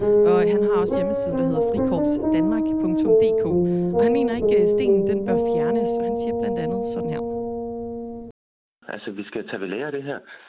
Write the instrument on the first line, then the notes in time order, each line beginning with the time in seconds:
tuba
0.00 G#3
0.90 C#4
1.32 C4
1.54 A#3
1.77 C4
1.96 D4
2.22 D#4
3.05 A3
3.49 F3
3.93 A#3
4.40 G#3
4.83 G3
5.26 A#3